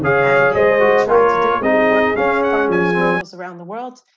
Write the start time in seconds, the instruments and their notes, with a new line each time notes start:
0.00 tuba C#3, trombone G#4, horn C#5, trumpet F5
0.54 tuba G#3, horn C5, trumpet D#5
0.79 trombone F#4
1.06 tuba A#3, trombone F4, horn A#4, trumpet C#5
1.61 tuba C4, trombone D#4, horn G#4, trumpet D#5
2.15 trombone C#4, tuba C#4, trumpet F5
2.43 trumpet F#5
2.68 tuba F3, trumpet G#5
2.93 trombone C4